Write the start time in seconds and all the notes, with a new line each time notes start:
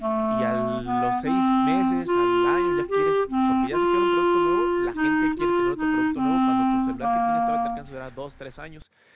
0.00 A3
0.84 B3
1.22 C4
2.04 F4
2.88 G4
3.28 C4
3.70 F4
4.93 D#4
5.36 F4
5.75 D#4
6.14 C4
7.00 A#3